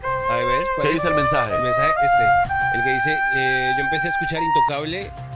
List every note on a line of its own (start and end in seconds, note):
0.02 0.97 C5
0.97 1.47 D5
1.48 1.96 D#5
1.96 2.45 F5
2.48 4.34 G5
4.35 4.69 A#5